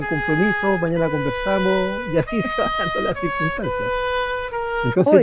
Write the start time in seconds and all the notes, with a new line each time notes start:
0.00 G#4
0.95 B4
2.26 D#5
3.14 C#5
3.62 B4
4.51 A#4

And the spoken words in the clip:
un compromiso, mañana conversamos, y así se van dando las circunstancias. Entonces